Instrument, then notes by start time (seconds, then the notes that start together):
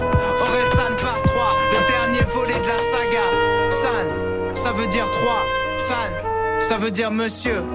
oboe
0.00 B4
1.13 C5
2.26 A#4
4.54 C5
6.23 A4